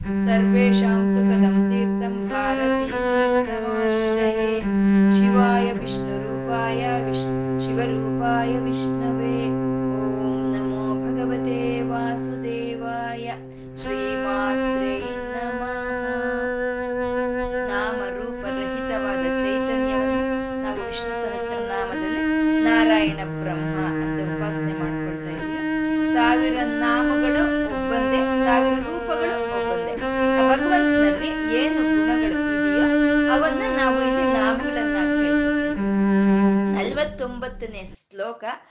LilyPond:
\new Staff \with { instrumentName = "cello" } { \time 4/4 \tempo 4 = 52 g2 c'8 b8 a4 | g4 c2.~ | c1 | c'4 b2. |
c'2 ais4 dis'4 | dis2 dis'4 d'4 | c'4 ais4 c'8 d'8 dis'4 | d'4 c'4 d'4 g4 | }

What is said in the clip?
सर्वेषां सुखदं तीर्थं भारतीतीर्थमाश्रये शिवाय विष्णुरूपाय ಶಿವರೂಪಾಯ ವಿಷ್ಣುವೇ. ಓಂ ನಮೋ ಭಗವತೆ ವಾಸುದೇವಾಯ. ಶ್ರೀಮಾತ್ರೇ ನಮಃ. ನಾಮ ರೂಪರಹಿತವಾದ ಚೈತನ್ಯವನ್ನು ನಾವು ವಿಷ್ಣು ಸಹಸ್ರನಾಮದಲ್ಲಿ ನಾರಾಯಣ ಬ್ರಹ್ಮ ಅಂತ ಉಪಾಸನೆ ಮಾಡ್ಕೊಳ್ತಾ ಇದ್ದೀವಿ. ಸಾವಿರ ನಾಮಗಳು ಒಬ್ಬಂದೇ, ಸಾವಿರ ರೂಪಗಳು ಒಬ್ಬಂದೇ. ಆ ಭಗವಂತನಲ್ಲಿ ಏನು ಗುಣಗಳು ಇದೆಯೋ ಅವನ್ನ ನಾವು ಇಲ್ಲಿ ನಾಮಗಳನ್ನಾಗಿ ಹೇಳ್ಕೊಳ್ತಾ ಇದ್ದೀವಿ. ನಲ್ವತ್ತೊಂಬತ್ತನೇ ಶ್ಲೋಕ